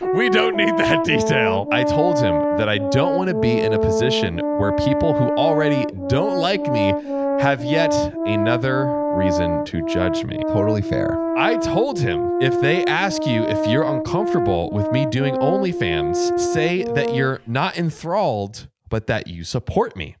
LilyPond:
\new Staff \with { instrumentName = "horn" } { \time 4/4 \tempo 4 = 111 fis'4 e'4 a4 d'4~ | d'4 cis'4 a2 | d'2. cis'4 | d'4 cis'4 d'4 e'4 |
d'2 e'4 dis'4 | e'2 f'2 | dis'2 f'4 dis'4 | c'4 f'2 ais4 | }